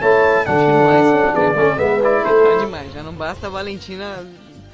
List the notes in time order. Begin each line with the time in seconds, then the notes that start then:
0.00 A3 E4 C#5 A5
0.45 D3 D4 A4 F#5
0.90 D4
1.11 C#4
1.33 B3 G#4 D5
1.55 A3 C#4 A4
1.77 G#3 B3 B4 E5
2.03 E4 D5
2.23 A3 A4 C5